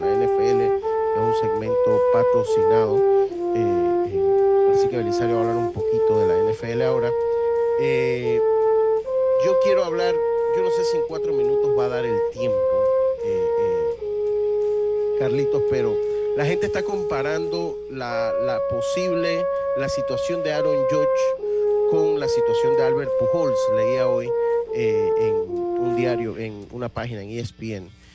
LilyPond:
\new Staff \with { instrumentName = "horn" } { \time 4/4 \tempo 4 = 73 g'4 a'4 b'4 a'8 g'8 | f'4 g'4 f'4 a'4 | ais'2 a'4 c''4 | ais'4. gis'4 ais'8 c''4 |
ais'4 gis'2.~ | gis'2 cis''2~ | cis''4 c''4 gis'4 ais'4 | c''4. ais'8 a'4 f'4 | }